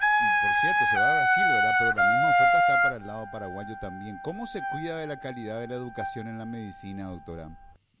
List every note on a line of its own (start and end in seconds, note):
0.00 0.96 G#5
0.96 1.93 F#5
1.97 2.93 F5
2.93 7.76 G5